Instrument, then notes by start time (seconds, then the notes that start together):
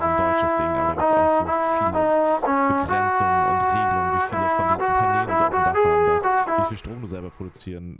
trombone
0.00 E4
1.00 D#4
1.45 E4
1.93 D#4
2.45 C#4
2.88 F#4
4.31 E4
4.79 F#4
5.27 E4
5.52 F#4
5.74 G#4
6.23 F#4
6.47 E4